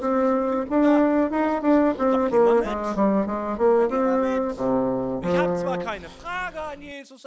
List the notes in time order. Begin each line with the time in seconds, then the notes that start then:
0.00 C4
0.69 D4
1.30 D#4
1.61 D4
1.98 C4
2.30 A#3
2.64 G#3
2.95 G3
3.26 G#3
3.58 A#3
3.89 C4
4.56 C3
5.22 F3